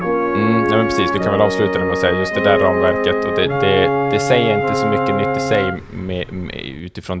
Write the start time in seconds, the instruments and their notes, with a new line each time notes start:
0.00 tuba A#3, trombone C#4, horn F4, trumpet C#5
0.57 tuba G#3
1.17 tuba F#3, horn A#4, trumpet D#5
2.30 tuba G#3, trombone C4, horn G#4
3.44 tuba C#3, trombone C#4, trumpet F5
4.59 trombone C4